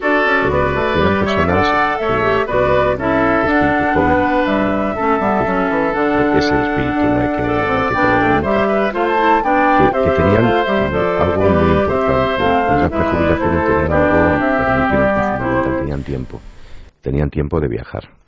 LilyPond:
<<
  \new Staff \with { instrumentName = "flute" } { \time 4/4 \tempo 4 = 121 d''2~ d''8 e''8 fis''4 | e''4 d''4 e''4 fis''4~ | fis''4 e''2. | fis''1 |
g''4 e''4 f''16 a''8. g''4 | e''4 f''8 e''8 d''2 | e''4 f''4 e''8 d''8 c''4 | d''4 e''4 d''4 c''4 | }
  \new Staff \with { instrumentName = "oboe" } { \time 4/4 a'4 b'4. cis''8 d''4 | cis''4 b'4 a'2 | b'2 a'2~ | a'2. d''4~ |
d''4 c''8 b'8 c''4 d''4 | c''2. b'4 | c''2 b'4 a'4 | g'1 | }
  \new Staff \with { instrumentName = "clarinet" } { \time 4/4 fis'2 g'4 a'4~ | a'8 g'8 fis'4 e'4 d'4~ | d'2 cis'8 b8 cis'4 | d'2. a'4 |
d'4 g'4 f'8 e'8 d'4 | g'4 f'8 g'8 a'4 g'4~ | g'4 c'8 d'8 e'2 | d'4. c'4 b8 e'4 | }
  \new Staff \with { instrumentName = "bassoon" } { \time 4/4 d'8 cis'8 b8 a8 g4 d4 | a4 b4 cis'4 d'4 | b4 g4 a8 g8 fis8 e8 | d2 d'4. c'8 |
b8 a8 g4 a4 b4 | c'8 b8 a8 g8 f4 g4 | c'4 a4 gis4 a4 | b4 c'4 g4 c4 | }
>>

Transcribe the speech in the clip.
eh, que eran personas que tenían un espíritu joven, eh, es decir, ese espíritu no hay que, no hay que perderlo nunca, que, tenían algo muy importante. Con esas prejubilaciones tenían algo, pero a mí creo que es fundamental, tenían tiempo, tenían tiempo de viajar,